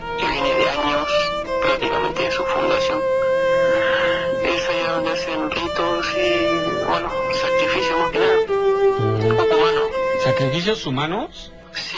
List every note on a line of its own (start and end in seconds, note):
0.00 0.35 A#4
0.37 0.72 C5
0.74 1.44 D5
1.46 1.79 C5
1.79 2.14 A#4
2.14 5.65 C5
5.65 7.06 D5
7.09 7.77 C5
7.77 8.12 B4
8.14 8.47 A4
8.47 9.18 G4
9.21 9.90 A4
9.90 10.61 C5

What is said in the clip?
que viene de años prácticamente de su fundación. Es allá donde hacen ritos y, bueno, sacrificios más que nada. Mm. Humanos. ¿Sacrificios humanos? Sí.